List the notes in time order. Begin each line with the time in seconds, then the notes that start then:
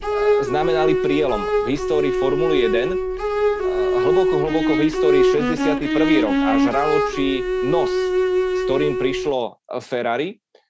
0.02 G#4
0.46 F#4
1.29 G#4
1.77 F#4
3.18 G#4
3.59 F#4
4.46 D#4
4.93 F#4
5.37 B3
5.56 C#4
5.84 D#4
6.25 C#4
6.71 G#4
7.12 F#4